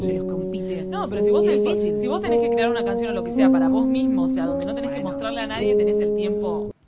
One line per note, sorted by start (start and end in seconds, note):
0.00 1.11 F#3
1.13 2.24 G#3
2.25 3.34 A#3
3.34 4.44 C4
4.44 5.56 C#4
5.58 6.69 G#3